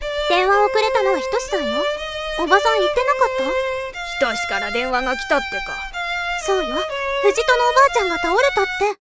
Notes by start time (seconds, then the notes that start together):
0.01 D5
0.51 C5
1.48 D5
1.97 D#5
2.46 D5
2.94 C5
3.93 F5
4.93 G5
5.93 F5
6.41 D#5
6.89 C#5
7.35 D#5
7.87 F5
8.37 F#5